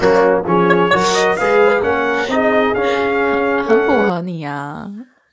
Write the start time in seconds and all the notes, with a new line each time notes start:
0.00 F#3 A#3 C#4 F#4
0.46 F3 C#4 G#4 C#5
0.91 F#3 F#4 A#4
1.13 D#5
1.36 G#3 G#4 B4 F5
1.82 A#3 C#4 A#4 F#5
2.28 C4 D#4 G#4 D#5
2.74 C#4 F5
3.66 A3 A4 F#5
3.87 G#3 B4